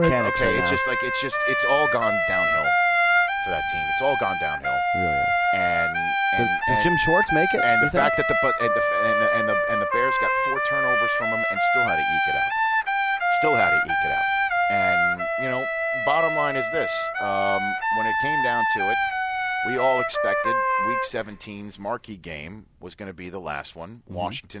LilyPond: \new Staff \with { instrumentName = "trumpet" } { \time 4/4 \tempo 4 = 91 c''2 d''4 e''4 | f''4 g''2 f''4~ | f''4 g''4 a''4 g''8 f''8 | e''4 d''2 c''4 |
d''4 e''8 f''8 g''4 a''8 g''8 | f''4 g''4 f''4 e''4~ | e''2 fis''4 a''4~ | a''8 g''8 fis''4 e''8 d''8 c''4 | }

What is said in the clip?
mechanics Okay, right it's now. just like it's just it's all gone downhill for that team. It's all gone downhill. it really is. And Does, and does and- Jim Schwartz make it? and the think? fact that the but and the and the and the and the Bears got four turnovers from him and still had to eke it out. Still had to eke it out. And you know, bottom line is this: um, when it came down to it, we all expected Week 17's marquee game was going to be the last one, Washington